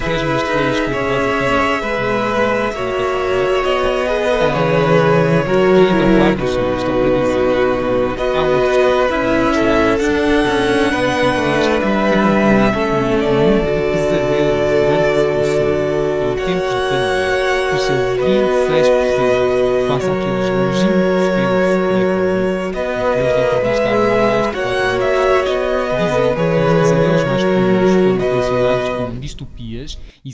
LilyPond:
<<
  \new Staff \with { instrumentName = "violin" } { \time 4/4 \tempo 4 = 66 e''1 | dis''4 cis''2 b'4~ | b'4 dis''4 e''4 fis''4~ | fis''4 e''4. d''4.~ |
d''2 fis''2 | dis''2 cis''2~ | cis''4 dis''4 e''4 fis''8 e''8 | dis''4 cis''2 dis''4 | }
  \new Staff \with { instrumentName = "violin" } { \time 4/4 b'4 cis''4 b'4 cis''4~ | cis''8 b'4. ais'4 fis'4~ | fis'4 b'4. a'4. | b'2 a'2~ |
a'2 cis''2 | b'2 ais'2~ | ais'4 b'2 cis''4~ | cis''8 b'4. ais'4 b'4 | }
  \new Staff \with { instrumentName = "viola" } { \time 4/4 gis'2. fis'4~ | fis'8 gis'16 a'16 gis'4 fis'8 e'8 dis'4~ | dis'4 fis'4 e'4 d'4~ | d'2 cis'4 fis'4~ |
fis'1~ | fis'1~ | fis'2 gis'4 fis'4~ | fis'8 gis'16 a'16 gis'4 fis'2 | }
  \new Staff \with { instrumentName = "cello" } { \time 4/4 e'8 dis'8 cis'4 gis4 ais4 | b4 e4 fis4 b,4~ | b,4 b4 cis'4 d'8 cis'8 | b8 a8 g4 a4 d4~ |
d2 ais2 | b4 b,4 fis2~ | fis4 b8 ais8 gis4 ais4 | b4 e4 fis4 b,4 | }
>>